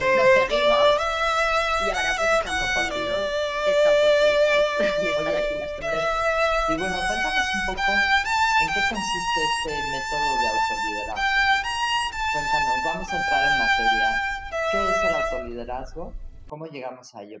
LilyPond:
\new Staff \with { instrumentName = "violin" } { \time 4/4 \tempo 4 = 124 c''4 d''4 e''2 | fis''8 e''8 fis''4 d''2~ | d''1 | e''2 fis''2 |
g''4 a''4 g''8 ais''4. | a''2. g''4 | ais''4 a''2 g''4~ | g''2 e''2 | }